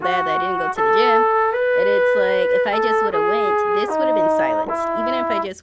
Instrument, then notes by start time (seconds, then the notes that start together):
trombone
0.01 F#4
0.77 A4
1.53 B4
2.72 A4
3.12 G#4
3.89 D#4
4.68 E4